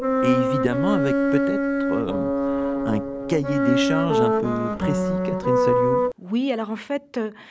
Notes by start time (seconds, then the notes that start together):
0.00 C4
0.68 C#4
2.07 C#3
3.41 C#4
4.08 A3
4.42 G#3
4.80 F#3
5.42 B3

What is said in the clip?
et évidemment avec peut-être un cahier des charges un peu précis, Catherine Saliou Oui, alors en fait, euh,